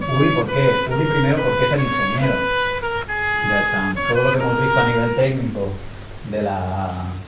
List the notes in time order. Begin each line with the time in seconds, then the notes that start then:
0.00 C#5
0.47 B4
0.89 A#4
1.36 B4
1.77 C#5
2.21 B4
2.82 A#4
3.08 G#4
3.95 C#5
4.14 B4
4.39 A#4